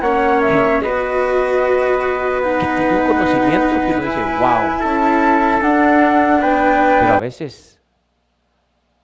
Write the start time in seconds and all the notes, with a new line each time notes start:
0.00 A#3 C#4 C#5 F#5
0.41 E5
0.81 B3 F#4 B4 D#5
2.42 D#4 F#5
4.01 E4 G#5
4.79 C#4 A4 A5
5.61 D4 F#5
6.41 B3 B4 G5